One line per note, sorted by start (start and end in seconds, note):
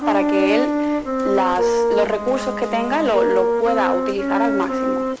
0.00 1.03 D4
1.04 1.56 C4
1.56 2.06 A#3
2.06 3.10 G#3
3.12 3.63 A#3
3.63 4.15 C4
4.16 4.66 C#4
4.66 5.16 C4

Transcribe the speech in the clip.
para que él los recursos que tenga lo, lo pueda utilizar al máximo.